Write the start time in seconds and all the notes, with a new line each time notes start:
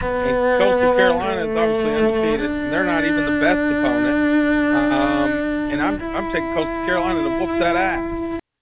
0.01 B3
1.22 A3
2.38 D4
5.99 E4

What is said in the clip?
and Coastal Carolina is obviously undefeated, and they're not even the best opponent. Um, and I'm I'm taking Coastal Carolina to whoop that ass.